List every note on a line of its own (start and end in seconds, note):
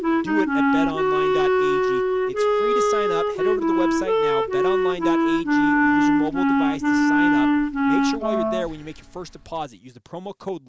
0.00 0.23 E4
0.23 0.45 D#4
0.45 0.91 C#4
0.94 2.32 F#4
2.32 3.35 G#4
3.35 3.58 F#4
3.58 4.04 E4
4.04 4.47 A4
4.47 4.94 F#4
4.97 5.43 E4
5.43 6.30 D4
6.30 6.76 C#4
6.80 7.71 D4
7.71 8.17 C#4
8.18 8.64 A3